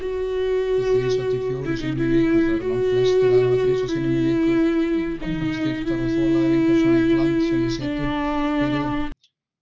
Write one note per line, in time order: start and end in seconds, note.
0.00 1.63 F#4
1.65 1.80 E4
1.80 1.96 D#4
1.97 2.60 E4
2.60 3.88 F#4
3.88 5.18 E4
5.21 5.85 D#4
5.85 7.80 E4
7.80 9.10 D4